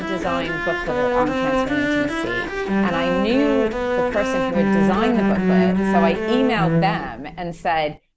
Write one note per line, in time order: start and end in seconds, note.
0.00 0.20 E4
0.24 0.45 C4
0.46 0.86 F4
0.86 1.27 B3
1.27 1.67 C4
1.67 2.08 D4
2.08 2.27 E4
2.27 2.47 F4
2.47 2.68 G4
2.68 2.88 G3
2.89 3.29 C4
3.31 3.71 A3
3.72 4.12 B3
4.14 4.53 C4
4.53 4.94 G3
4.94 5.14 A3
5.14 5.35 G3
5.37 5.75 F#3
5.75 6.14 G3
6.14 6.55 A3
6.56 6.97 E3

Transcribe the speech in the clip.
designed booklet on cancer and intimacy, and I knew the person who had designed the booklet. So I emailed them and said,